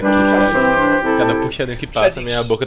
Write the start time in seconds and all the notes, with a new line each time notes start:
0.00 G3 D4 G4 B4
0.51 E3 C4 C5
0.76 D4
1.01 C3 E4 A4